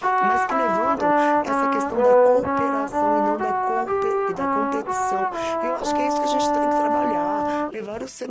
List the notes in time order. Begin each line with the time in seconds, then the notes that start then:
0.02 F#4
0.49 E4
0.98 D4
1.45 C#4
1.94 B3
2.43 C#4
2.91 D4
3.39 F#4
3.87 G4
4.36 C#4
4.86 F#4
5.32 E4
5.83 D4